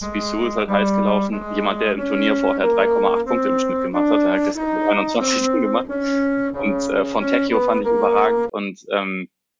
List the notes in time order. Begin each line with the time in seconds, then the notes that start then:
0.01 G#3
0.67 G3
1.30 G#3
1.96 C#4
2.61 A#3
3.25 C4
3.92 D4
4.54 D#4
5.18 C4
5.88 C#4
6.52 C#3
7.18 C#4
7.49 B3
7.83 A#3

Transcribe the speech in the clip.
Spissu ist halt heiß gelaufen. Jemand, der im Turnier vorher 3,8 Punkte im Schnitt gemacht hat, der hat gestern mit 21 gemacht. Und äh, von Tecchio fand ich überragend. Und ähm,